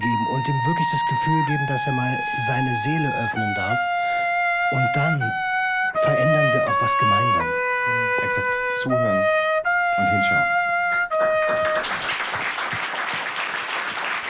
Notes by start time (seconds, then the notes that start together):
0.00 A#5
1.48 G#5
3.35 F#5
3.70 F5
5.19 F#5
5.94 D#5
6.67 C#5
7.39 B4
8.89 D#5
9.64 F5
11.10 D#5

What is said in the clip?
geben und ihm wirklich das Gefühl geben, dass er mal seine Seele öffnen darf. Und dann verändern wir auch was gemeinsam. Exakt. Zuhören und hinschauen.